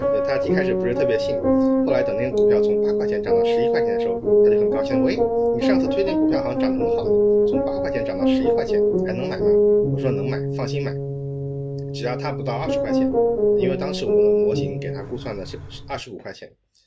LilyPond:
\new Staff \with { instrumentName = "tuba" } { \time 4/4 \tempo 4 = 128 cis'4 fis4 cis'4 c'4 | cis'4 gis2 ais4~ | ais4 gis4 cis'8 c'8 ais4 | c'8 cis'8 dis'8 cis'8 c'8 ais8 gis4 |
cis'4. c'8 ais8 gis8 fis4 | gis4 cis2.~ | cis2. cis'8 c'8 | ais8 gis8 fis4 gis4 cis4 | }